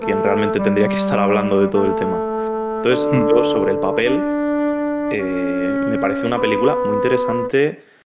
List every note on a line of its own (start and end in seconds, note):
0.00 0.57 A3
0.57 1.72 G3
1.73 2.87 A3
2.87 4.02 D3
4.03 5.17 D4
5.17 6.32 C#4
6.34 7.49 B3